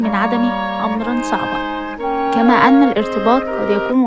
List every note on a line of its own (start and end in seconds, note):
0.00 0.99 G3
0.00 1.01 A#3
0.00 0.98 C#5
0.00 0.98 A#5
0.98 1.97 G#3
0.98 1.98 D#4
0.98 1.96 C5
0.98 1.99 G#5
1.97 2.95 A#3
1.97 2.97 C#4
1.97 2.95 C#5
1.97 2.45 G5
2.45 2.94 F5
2.95 3.93 C4
2.95 3.47 G#4
2.95 3.45 C5
2.95 3.93 D#5
3.45 3.93 G4
3.45 3.93 A#4